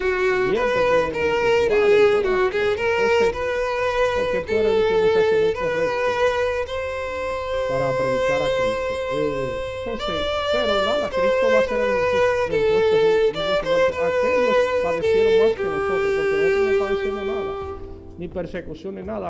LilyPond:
\new Staff \with { instrumentName = "violin" } { \time 4/4 \tempo 4 = 108 fis'4 b'4 ais'4 gis'4 | fis'8 gis'8 ais'4 b'2 | a'2 b'2 | c''1~ |
c''2 d''2 | c''4 b'4. a'4. | d''8 c''8 b'2 a'4 | g'1 | }